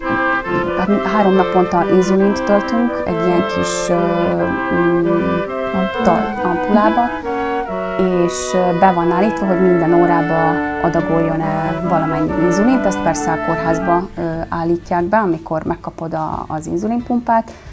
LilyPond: <<
  \new Staff \with { instrumentName = "flute" } { \time 4/4 \tempo 4 = 137 c''4. d''8 e''4 d''4~ | d''4 c''4. d''8 e''4 | d''2 c''4. d''8~ | d''8 e''4 fis''2 gis''8~ |
gis''8 fis''4 e''4 dis''4.~ | dis''8 gis''4 e''4 fis''4.~ | fis''4 d''4 e''2 | d''4 e''8 fis''16 g''16 fis''8 e''4. | }
  \new Staff \with { instrumentName = "oboe" } { \time 4/4 g'4 a'8 b'8 c''2 | b'4 g'2 c''4~ | c''4 b'4 g'4. b'8~ | b'8 c''2 b'4.~ |
b'8 cis''4 ais'4 b'4.~ | b'4. a'2~ a'8~ | a'2 b'4 e'4 | a'4 b'4 a'4. g'8 | }
  \new Staff \with { instrumentName = "clarinet" } { \time 4/4 e'4 f'4 g'4 a'4 | g'8 f'8 e'2 a'4~ | a'4 g'8 f'8 e'4. g'8~ | g'4. a'4 dis'4 e'8 |
dis'8 cis'4 fis'2~ fis'8~ | fis'8 e'2 d'4.~ | d'2~ d'8 e'8 cis'4 | d'2. cis'4 | }
  \new Staff \with { instrumentName = "bassoon" } { \time 4/4 c'4 f4 c'8 e16 c16 f4 | g4 c4 c'8 b8 a8 g8 | f4 g4 c4. g8~ | g8 c'4 b8 a8 b4 e'8~ |
e'8 ais4 fis4 b4.~ | b8 e4 cis'4 d'4 d8~ | d4 fis4 g8 fis8 g8 e8 | fis4 g4 a2 | }
>>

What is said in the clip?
három naponta inzulint töltünk egy ilyen kis mm, Ampulá. ampulába, uh-huh és be van állítva, hogy minden órába adagoljon -e valamennyi inzulint, ezt persze a kórházba állítják be, amikor megkapod a, az inzulinpumpát,